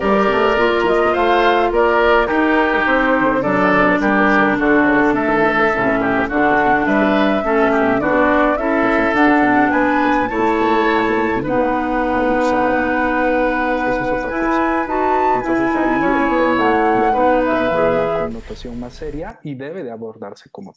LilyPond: <<
  \new Staff \with { instrumentName = "flute" } { \time 4/4 \tempo 4 = 105 d''4. dis''8 f''4 d''4 | ais'4 c''4 d''4 ais'4 | a'4 e''2 fis''4 | e''2 d''4 e''4 |
fis''4 gis''4 a''2 | fis''1~ | fis''4 gis''4 a''4 gis''4~ | gis''4 fis''4. e''4. | }
  \new Staff \with { instrumentName = "oboe" } { \time 4/4 ais'2 c''4 ais'4 | g'2 a'4 g'4 | fis'4 a'4. g'8 fis'4 | b'4 a'8 g'8 fis'4 a'4~ |
a'4 b'4 cis''2 | b'1~ | b'1 | cis''2 b'2 | }
  \new Staff \with { instrumentName = "clarinet" } { \time 4/4 g'4 f'2. | dis'2 d'2~ | d'2 cis'4 d'4~ | d'4 cis'4 d'4 e'4 |
d'2 e'2 | dis'1~ | dis'4 e'4 fis'4 e'4~ | e'2 dis'4 gis'4 | }
  \new Staff \with { instrumentName = "bassoon" } { \time 4/4 g8 a8 ais4 a4 ais4 | dis'4 c'4 fis4 g4 | d4 a4 a,4 d4 | g4 a4 b4 cis'4 |
d'4 b4 a2 | b1~ | b4 e'4 dis'4 e'8 dis'8 | cis'8 b8 a4 b4 e4 | }
>>